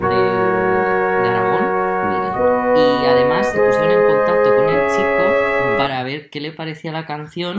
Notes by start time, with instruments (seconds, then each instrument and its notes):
0.00 tuba F#3, trombone F#4, horn A#4, trumpet C#5
2.32 tuba B3, horn B4, trumpet D#5
3.51 tuba G#3, trombone G#4, horn C5
4.68 tuba C#4, horn C#5, trumpet E5